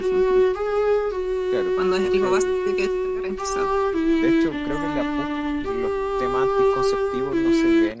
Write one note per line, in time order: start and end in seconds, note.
0.00 0.54 F#4
0.54 1.11 G#4
1.11 3.37 F#4
3.37 3.93 G4
3.93 4.50 E4
4.51 5.64 D4
5.64 7.32 G4
7.32 7.89 E4